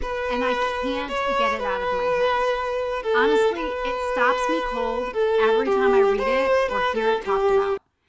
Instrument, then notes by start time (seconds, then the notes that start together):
violin
0.01 B4
1.08 C#5
1.59 B4
3.02 A4
3.55 B4
5.13 A4
5.66 G4
6.18 C5
6.68 B4
6.94 A4
7.25 G4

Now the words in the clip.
and I can't get it out of my head. Honestly, it stops me cold every time I read it or hear it talked about.